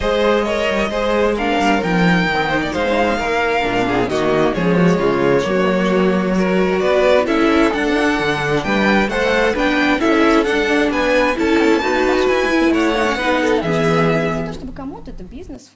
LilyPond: <<
  \new Staff \with { instrumentName = "violin" } { \time 4/4 \tempo 4 = 132 dis''2. f''4 | g''2 f''2~ | f''4 dis''4 cis''2~ | cis''2. d''4 |
e''4 fis''2 g''4 | fis''4 g''4 e''4 fis''4 | gis''4 a''2 gis''4 | fis''2 e''2 | }
  \new Staff \with { instrumentName = "violin" } { \time 4/4 c''4 cis''4 c''4 ais'4~ | ais'4. c''16 d''16 c''4 ais'4~ | ais'8 gis'8 fis'4 gis'8 fis'8 f'4 | fis'2 ais'4 b'4 |
a'2. b'4 | c''4 b'4 a'2 | b'4 a'4 b'2 | cis''4 b'8 a'8 gis'2 | }
  \new Staff \with { instrumentName = "viola" } { \time 4/4 gis'4 ais'4 gis'4 d'4 | dis'1 | d'4 ais4 gis2 | ais2 fis'2 |
e'4 d'2. | a'4 d'4 e'4 d'4~ | d'4 e'4 fis'4. e'8~ | e'8 dis'16 cis'16 dis'4 b2 | }
  \new Staff \with { instrumentName = "cello" } { \time 4/4 gis4. g8 gis4. g8 | f4 dis4 gis4 ais4 | ais,4 dis4 f4 cis4 | fis2. b4 |
cis'4 d'4 d4 g4 | a4 b4 cis'4 d'4 | b4 cis'4 dis'4 e'4 | a4 b4 e2 | }
>>